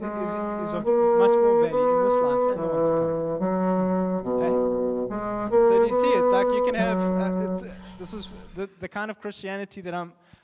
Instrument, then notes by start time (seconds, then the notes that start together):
bassoon
0.00 G#3
0.83 A#3
1.70 B3
2.55 E3
3.39 F#3
4.22 B2
5.09 G#3
5.50 A#3
5.88 B3
6.77 F#3